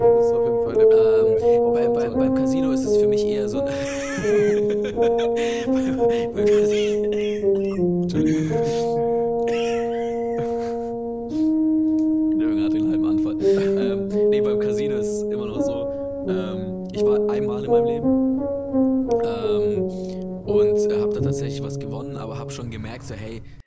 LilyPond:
\new Staff \with { instrumentName = "tuba" } { \time 4/4 \tempo 4 = 85 ais4 a4 ais4 c'4 | gis4 cis'4 gis4 ais4 | c'8 ais8 gis4. g8 f8 dis8 | ais1 |
dis'2. g4 | gis2 cis'4 fis4 | gis4 ais8 c'8 cis'8 c'8 ais8 gis8 | fis4 gis4 cis2 | }